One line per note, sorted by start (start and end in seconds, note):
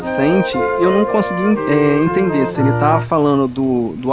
0.00 0.27 C4
0.00 0.50 D#4
0.00 1.29 C5
0.00 0.52 G5
0.28 0.54 A#3
0.52 1.05 A3
0.52 1.54 F4
0.52 0.78 F5
0.81 1.06 D#5
1.05 1.55 A#3
1.05 1.55 D5
1.29 2.05 A#4
1.55 2.05 D#3
1.55 2.05 G4
1.55 2.56 C5
2.05 2.56 F3
2.05 2.28 F4
2.05 2.57 A4
2.28 2.53 D#4
2.54 3.06 A#2
2.54 3.05 D4
2.54 3.07 F4
2.54 3.09 A#4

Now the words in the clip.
sente, eu não consegui é, entender se ele tava falando do, do